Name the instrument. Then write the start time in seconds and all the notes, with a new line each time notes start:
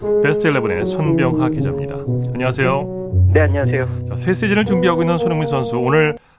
tuba
0.01 G#3
0.79 F#3
1.04 E3
1.28 D#3
1.58 C#3
2.06 B2
2.62 F#3
3.10 F#2
3.62 B2
4.66 B3
5.18 A#3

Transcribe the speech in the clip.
베스트 11의 손병하 기자입니다. 안녕하세요. 네, 안녕하세요. 자, 새 시즌을 준비하고 있는 손흥민 선수 오늘